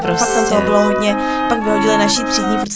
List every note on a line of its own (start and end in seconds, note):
0.00 0.51 A3
0.00 0.26 A4
0.00 0.53 C5
0.00 0.54 F#5
0.26 0.52 G4
0.51 1.04 B3
0.51 1.05 F#4
0.51 1.06 B4
0.51 1.07 D#5
1.04 1.58 C4
1.04 1.59 D#4
1.04 1.60 D#5
1.04 1.60 G#5
1.60 2.13 C#4
1.60 2.15 E4
1.60 2.13 C#5
1.60 2.13 A5
2.13 2.64 C4
2.13 2.64 D#4
2.13 2.64 D#5
2.13 2.40 G#5
2.40 2.64 F#5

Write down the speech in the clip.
tam prostě. toho bylo hodně. Pak vyhodili naší třídní, furt